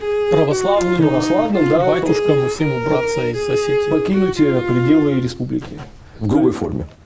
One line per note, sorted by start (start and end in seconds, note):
0.00 0.51 G#4
0.51 0.77 F#4
0.77 1.01 F4
1.01 1.52 D#4
1.53 1.79 F4
1.81 2.05 F#4
2.05 2.57 G#4
2.59 3.33 A#4
3.33 4.11 G#4
4.12 4.35 F#4
4.35 5.39 F4